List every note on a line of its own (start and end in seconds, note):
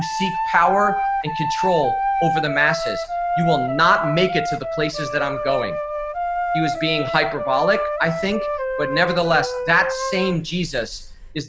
0.00 0.61 A5
0.62 1.23 G5
1.25 1.83 A5
1.83 2.44 G5
2.45 3.06 E5
3.07 3.68 F5
3.68 4.28 E5
4.28 4.58 F5
4.61 4.92 E5
4.93 6.13 D5
6.13 6.74 F5
6.74 7.35 E5
7.36 7.97 D5
7.97 8.28 E5
8.28 8.58 D5
8.58 9.19 C5
9.22 9.78 B4
9.78 10.39 C5